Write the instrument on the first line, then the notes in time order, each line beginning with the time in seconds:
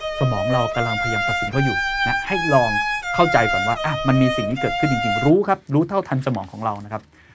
violin
0.00 D#5
0.74 F5
1.52 G5
2.26 G#5
3.02 F5
3.75 D#5
4.55 F5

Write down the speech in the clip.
สมองเรากำลังพยายามตัดสินเขาอยู่นะให้ลองเข้าใจก่อนว่าอะมันมีสิ่งนี้เกิดขึ้นจริง ๆ รู้ครับ รู้เท่าทันสมองของเรานะครับ